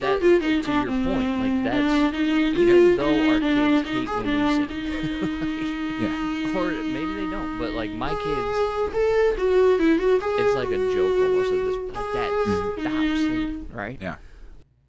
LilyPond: \new Staff \with { instrumentName = "viola" } { \time 4/4 \tempo 4 = 141 g'8 f'8 dis'8 d'8 c'2 | d'4 dis'4 f'4 dis'4 | d'4 dis'8 gis'8 d'4 dis'4~ | dis'1~ |
dis'2. gis'4~ | gis'4 a'4 fis'4 e'8 fis'8 | gis'4 fis'2. | gis'2 dis'2 | }